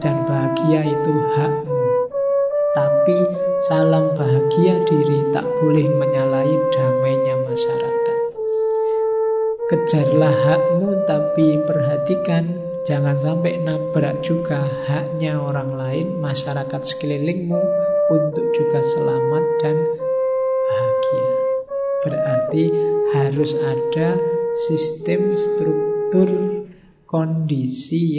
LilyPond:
\new Staff \with { instrumentName = "horn" } { \time 4/4 \tempo 4 = 72 e'4 a'4 b'8 cis''8 d''4 | cis''4 a'4. b'8 c''4~ | c''4 ais'4 a'4. ais'8 | c''4 d''2 c''4~ |
c''1~ | c''4 d''4 ais'2 | c''2 cis''8 dis''8 gis'4 | ais'2 gis'2 | }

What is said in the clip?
dan bahagia itu hakmu. Tapi salam bahagia diri tak boleh menyalahi damainya masyarakat. Kejarlah hakmu tapi perhatikan jangan sampai nabrak juga haknya orang lain, masyarakat sekelilingmu untuk juga selamat dan bahagia. Berarti harus ada sistem struktur kondisi